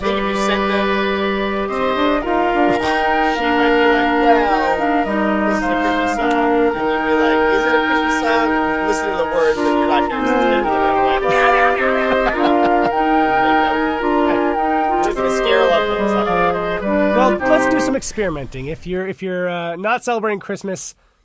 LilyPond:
<<
  \new Staff \with { instrumentName = "flute" } { \time 4/4 \tempo 4 = 107 d''2. dis''4 | f''4 g''4 f''2 | g''8 f''8 dis''4 f''2 | g''1~ |
g''8 gis''8 ais''4 gis''4 g''4 | f''4 dis''4 f''4 g''4~ | g''8 gis''8 ais''8 gis''8 g''4 dis''4~ | dis''4 f''8 dis''8 d''4 c''4 | }
  \new Staff \with { instrumentName = "oboe" } { \time 4/4 b'2. c''4 | ais'1~ | ais'2 c''4 ais'4~ | ais'1~ |
ais'2 c''4 ais'8 c''8 | d''4 c''4 ais'2~ | ais'2. c''4~ | c''4 d''8 c''8 b'4 g'4 | }
  \new Staff \with { instrumentName = "clarinet" } { \time 4/4 g'1 | f'4 dis'4 d'2 | dis'8 d'8 dis'2 d'4 | dis'1~ |
dis'4 f'4 dis'8 f'8 g'4~ | g'2 f'4 dis'4~ | dis'4 f'4 dis'8 f'8 g'4 | gis'2 d'8 dis'16 f'16 dis'4 | }
  \new Staff \with { instrumentName = "bassoon" } { \time 4/4 g2. c'8 d'8 | dis'8 d'8 dis'4 ais2 | dis'4 g4 gis4 ais4 | dis2. dis'4~ |
dis'4 d'4 c'4 dis'4 | b4 c'4 d'4 dis'4~ | dis'4 d'4 dis'4 c'8 ais8 | gis8 g8 f4 g4 c4 | }
>>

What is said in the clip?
I think if you sent them to your booby, she might be like, "Well, this is a Christmas song," and you'd be like, "Is it a Christmas song?" Listen to the words that you're not hearing since it's been with them, and I'm going meow meow meow meow meow, and maybe that would confuse her. Right. If you're looking to scare a loved one this holiday, Well, let's do some experimenting. If you're if you're uh, not celebrating Christmas,